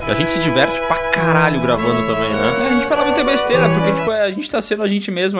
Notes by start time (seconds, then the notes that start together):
0.00 E4 B4 G#5
1.16 E3
1.73 A3 C#5 E5
2.31 A#3 F#5
2.64 C#4
2.92 B3 D4 D5
3.24 F#4 B4
3.51 E3 G4 C#5
3.77 C#4 D5
3.98 E5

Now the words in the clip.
A gente se diverte pra caralho gravando também, né? É, a gente fala muita besteira, porque, tipo, a gente tá sendo a gente mesmo